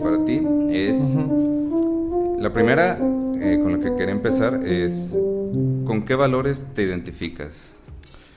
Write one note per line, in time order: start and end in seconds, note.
0.00 0.43 D#4
0.43 0.85 D4
0.86 1.28 C4
1.28 1.70 D4
1.70 2.11 E4
2.11 2.53 F4
2.55 2.97 A#3
2.99 3.41 C4
3.41 3.83 D4
3.83 4.25 B3
4.27 4.67 C4
4.67 5.09 F3
5.12 5.51 G3
5.51 5.94 C3